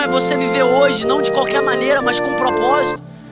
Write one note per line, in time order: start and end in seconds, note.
0.00 1.02 F3
0.00 0.99 C4
0.00 0.99 A4
0.00 0.98 F5
0.99 1.49 G3
0.99 1.48 A#3
0.99 1.97 G4
0.99 1.98 D#5
1.49 1.98 A3
1.49 2.00 C4
1.98 2.49 A#3
1.98 2.96 D4
1.98 2.96 F4
1.98 2.47 D5
2.47 2.96 A3
2.47 2.96 C5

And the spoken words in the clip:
é você viver hoje, não de qualquer maneira, mas com propósito.